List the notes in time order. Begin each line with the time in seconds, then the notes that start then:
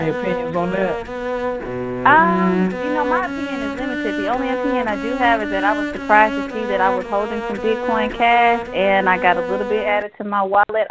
0.00 B3
0.55 A#3
1.06 B3
1.64 B2
2.17 F#3
2.71 B3
3.24 C#4
3.78 D4
4.33 B3
4.88 C#4
5.40 D4
5.97 C#4
6.50 B3
7.01 A#3
7.55 B3
8.12 A#3
8.66 B3